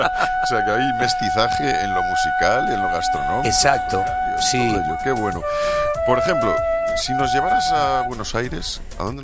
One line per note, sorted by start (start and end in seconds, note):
0.00 5.41 F#5
5.41 5.95 D5
5.95 7.03 E5
7.05 8.13 F#5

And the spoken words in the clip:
o sea que hay mestizaje en lo musical y en lo gastronómico. Exacto, sí. Qué bueno. Por ejemplo, si nos llevaras a Buenos Aires, ¿a dónde